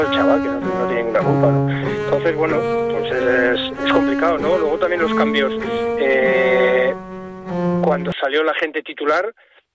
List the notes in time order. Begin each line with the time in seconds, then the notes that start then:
0.00 C#4
0.62 F#3
1.22 C#3
1.86 G#3
2.51 A#3
3.12 C4
3.75 C#4
4.40 G#3
4.99 A3
5.63 A#3
6.24 F#3
7.49 F3